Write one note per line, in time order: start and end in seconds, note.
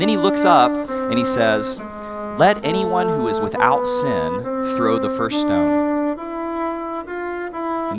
0.00 0.86 D4
0.86 1.74 C4
1.77 2.61 G#3
2.61 3.50 A3
3.53 4.41 B3
4.42 5.29 C4
5.29 6.16 D4
6.16 7.05 E4
7.06 7.50 F4
7.52 7.96 E4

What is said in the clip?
then he looks up and he says, Let anyone who is without sin throw the first stone. And